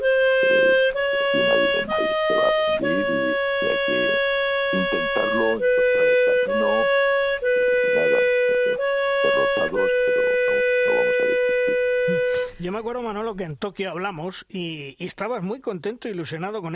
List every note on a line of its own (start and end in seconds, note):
0.00 0.92 C5
0.94 1.86 C#5
1.87 2.79 D#5
2.81 5.58 C#5
5.59 6.47 B4
6.47 7.39 C#5
7.41 8.77 B4
8.77 9.70 C#5
9.73 12.50 B4